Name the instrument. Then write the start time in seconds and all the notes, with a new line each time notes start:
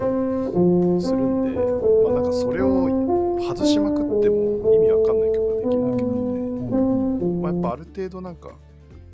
tuba
0.00 C4
0.54 F3
1.03 C4
1.55 B3
1.81 A3
2.06 B3
2.58 C4
3.07 F4
3.59 D4
4.08 G#3
4.62 A3
5.63 B3
6.71 C4
7.19 F3